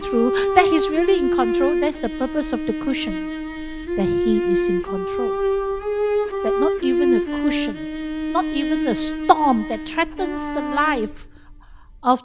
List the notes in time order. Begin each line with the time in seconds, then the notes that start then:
0.00 G4
0.94 F4
1.94 D#4
3.87 F4
4.85 G4
5.81 G#4
6.30 G4
6.80 F4
7.25 D4
7.74 D#4
10.16 D4